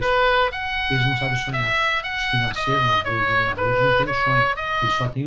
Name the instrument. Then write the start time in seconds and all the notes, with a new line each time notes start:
oboe
0.00 B4
0.51 F#5
1.52 E5
2.03 F#5
2.55 D#5
3.04 C#5
3.56 B4
4.06 C#5
4.56 D#5